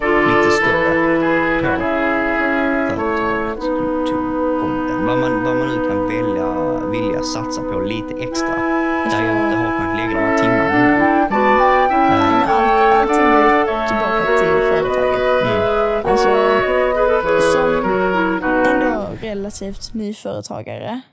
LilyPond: <<
  \new Staff \with { instrumentName = "flute" } { \time 4/4 \tempo 4 = 101 d''4 b'2 e''4~ | e''4 fis''2.~ | fis''1~ | fis''2 gis''2~ |
gis''4 e''4 fis''8 g''8 a''8 g''8~ | g''8 a''8 g''4 fis''4 e''4~ | e''4 dis''4 e''4 fis''8 e''8 | dis''4 cis''2 b'4 | }
  \new Staff \with { instrumentName = "oboe" } { \time 4/4 a'2 gis'8. fis'16 gis'4~ | gis'4 cis''4 b'2~ | b'1~ | b'1~ |
b'4 a'2 d''4 | e''4 cis''4 d''4 cis''4~ | cis''4 b'2 cis''4~ | cis''8 b'4. ais'4 fis'4 | }
  \new Staff \with { instrumentName = "clarinet" } { \time 4/4 f'4 e'2.~ | e'2 dis'2~ | dis'1~ | dis'2 e'2~ |
e'2 d'8 e'8 fis'4 | e'4 a'2. | fis'2 gis'4 fis'4~ | fis'8 gis'16 a'16 gis'4 fis'8 e'8 dis'4 | }
  \new Staff \with { instrumentName = "bassoon" } { \time 4/4 d4 e2 cis4 | cis'4 a4 b2~ | b1~ | b2 e'2~ |
e'4 cis'4 d'4 b4 | cis'4 a4 d'4 a4 | ais4 b4 gis4 ais4 | b4 e4 fis4 b,4 | }
>>